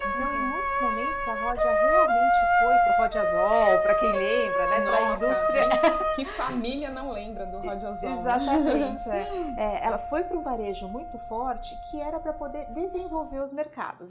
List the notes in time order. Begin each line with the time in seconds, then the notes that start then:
0.00 C#5
1.56 D#5
2.07 F5
3.10 D#5
4.13 C#5
5.18 D#5
6.20 F5